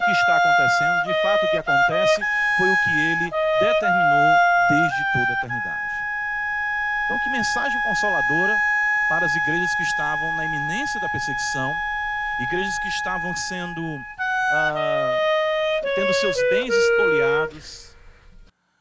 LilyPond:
\new Staff \with { instrumentName = "clarinet" } { \time 4/4 \tempo 4 = 110 f''2 dis''4 f''8 dis''8 | gis''2 dis''4 f''4~ | f''4 g''4 gis''2~ | gis''1~ |
gis''1~ | gis''1~ | gis''2 fis''4 dis''4~ | dis''4 cis''4 b'8 ais'4. | }